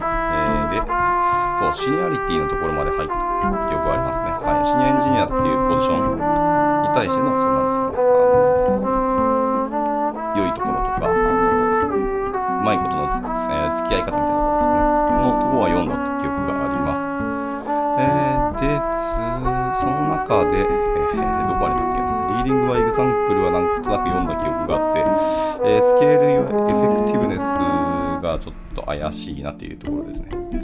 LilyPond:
\new Staff \with { instrumentName = "trombone" } { \time 4/4 \tempo 4 = 68 e'4 f'4 g'4. f'8 | e'4 d'4 c'4 d'4 | c'4 b4 c'4 d'8 e'8 | fis'8 a'4 g'8 fis'4 e'4 |
d'2 cis'2 | d'4 e'4 fis'4 gis'4 | fis'4. gis'16 a'16 gis'4 fis'8 e'8 | dis'4 b4 gis4 cis'4 | }